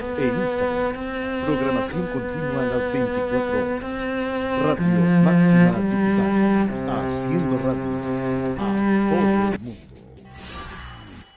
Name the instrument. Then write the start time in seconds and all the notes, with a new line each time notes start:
cello
0.00 B3
0.94 C4
1.91 B3
3.81 C4
4.77 F3
5.73 G3
6.68 C3
8.57 G3